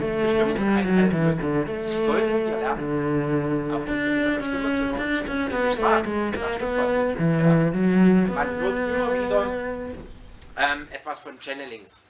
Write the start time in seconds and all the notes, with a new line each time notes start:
0.00 A3
0.57 G3
0.83 F#3
1.11 E3
1.41 D3
1.66 A3
2.76 D3
3.86 D4
4.39 C#4
4.97 D4
5.27 C#4
5.50 B3
5.76 A3
6.05 G#3
6.35 A#3
6.60 B3
7.18 E3
7.72 F#3
8.28 B3